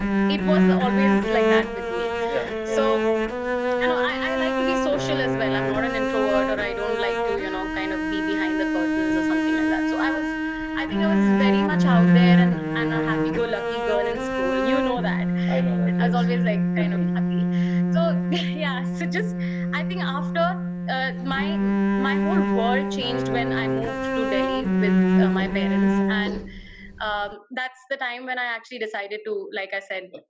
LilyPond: \new Staff \with { instrumentName = "cello" } { \time 4/4 \tempo 4 = 73 g8 fis8 g8 a8 ais4 a4 | b4 c'4 c4 c'4 | ais4 dis'2.~ | dis'4~ dis'16 g4 f4 dis8.~ |
dis16 ais4 c'4 f4.~ f16~ | f1~ | f2 g2 | c4 c'4 fis4 g4 | }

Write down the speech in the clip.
It was always like that with me. Yeah. yeah. So I know I, I like to be social as well. I'm not an introvert or I don't like to, you know, kind of be behind the curtains or something like that. So I was I think I was very much out there and, and a happy go lucky girl in school. You know that. I know that. I was always like kind of happy. So yeah, so just I think after uh, my my whole world changed when I moved to Delhi with uh, my parents, and um, that's the time when I actually decided to, like I said,